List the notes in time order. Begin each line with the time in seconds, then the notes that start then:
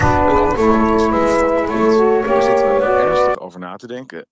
0.00 B3 D4 F#4 B4
0.27 G#4
0.56 A3 E4 A4 C#5
1.10 G#3 B4 E5
1.68 A3 A4 C#5
1.96 F#4
2.23 A#3 G4 C#5
2.79 B3 F#4 D5
3.06 B4